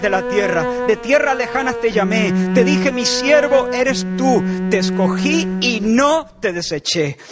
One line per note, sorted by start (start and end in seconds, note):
0.00 0.93 B3
0.93 1.90 A#3
1.94 2.88 F#3
2.88 3.84 B3
3.88 5.82 F#3